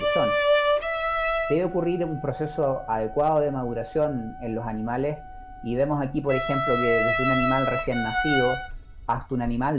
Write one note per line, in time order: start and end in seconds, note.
0.00 0.79 D5
0.81 1.59 E5
1.59 6.29 F#5
6.29 7.87 E5
7.91 8.70 F#5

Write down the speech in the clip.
lechón. Debe ocurrir un proceso adecuado de maduración en los animales y vemos aquí, por ejemplo, que desde un animal recién nacido hasta un animal